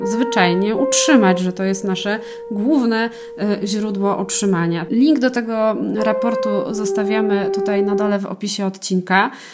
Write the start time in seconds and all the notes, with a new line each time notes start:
0.00 A#4
0.74 C5
1.45 A#4
5.95 C5
6.71 G4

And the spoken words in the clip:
zwyczajnie utrzymać, że to jest nasze główne e, źródło utrzymania. Link do tego raportu zostawiamy tutaj na dole w opisie odcinka.